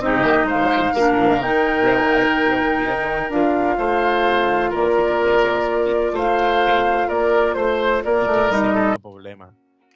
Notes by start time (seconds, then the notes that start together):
0.00 C4 D#4 G4 D#5
0.23 A#3
0.44 G#3 C5 F5
0.93 A#3 D4 A#4
1.38 D#3 D#4 G5
2.84 D#4
3.29 D4 F4 F5
3.77 A3 C5
4.70 A#3 A#4 D5
6.12 A3 C5 F5
7.08 A#3 A#4 D5
7.54 A3 C5
8.04 A#3 A#4 D5
8.26 A3
8.50 G3 D#4 D#5
8.74 A4